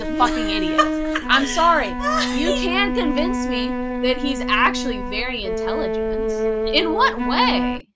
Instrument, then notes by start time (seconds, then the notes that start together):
viola
0.00 D#4
1.21 B3
5.43 A3
7.18 B3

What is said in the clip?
a fucking idiot. I'm sorry. You can't convince me that he's actually very intelligent. In what way?